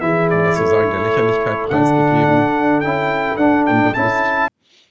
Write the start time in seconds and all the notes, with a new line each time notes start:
0.00 E3 E4 G#4 E5
0.30 D5
0.55 A3 A4 C#5
1.69 D3 D4 F#5
2.27 D4
2.80 C#4 E4 G5
3.36 D4 F#5
3.66 G5
3.94 C#4 E4 A5